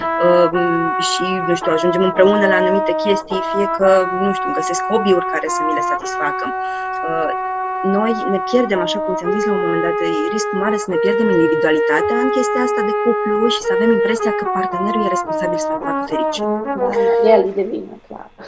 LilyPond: \new Staff \with { instrumentName = "trombone" } { \time 4/4 \tempo 4 = 110 e'4 fis'2 e'4 | dis'2 e'4 fis'4~ | fis'2 f'4 fis'4~ | fis'1 |
dis'4 gis'2. | ais'2 gis'2~ | gis'4 ais'4 gis'8 fis'8 f'4 | dis'4 cis'8 dis'8 gis8 cis'16 b16 ais4 | }